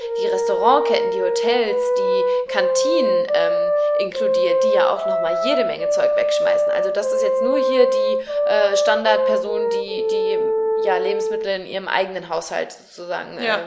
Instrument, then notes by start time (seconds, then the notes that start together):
horn
0.00 A#4
1.64 B4
2.47 C5
3.27 D5
4.12 C5
4.94 E5
5.78 D5
7.00 C5
8.26 D5
9.03 C5
9.45 A#4
9.87 A4